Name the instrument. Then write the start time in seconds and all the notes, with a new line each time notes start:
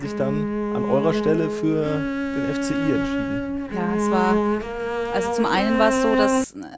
cello
0.03 G#3
1.84 C#4
3.70 G#3
4.61 A#3
5.56 C4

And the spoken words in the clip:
sich dann an eurer Stelle für den FCI entschieden? Ja, es war, also zum einen war es so, dass